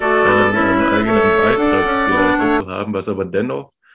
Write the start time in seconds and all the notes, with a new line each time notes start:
0.00 A3 F#4 A4 D5
0.25 B3
0.51 C#4 E4 E5
0.78 B4
1.04 A3 A4 C#5
1.56 D4 D5 F#5
1.84 C#4
2.10 B3 D4
2.38 A3 C#5